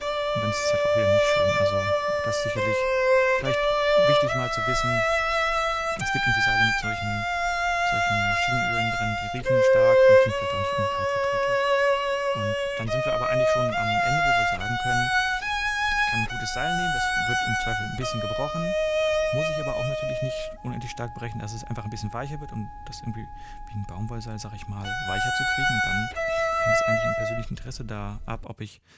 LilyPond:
\new Staff \with { instrumentName = "violin" } { \time 4/4 \tempo 4 = 70 d''2. c''4 | d''4 e''2 g''4 | f''2. c''4 | cis''2. dis''4 |
f''4 fis''4 gis''4 fis''4~ | fis''4 dis''2. | gis''1~ | gis''4 fis''4. e''4. | }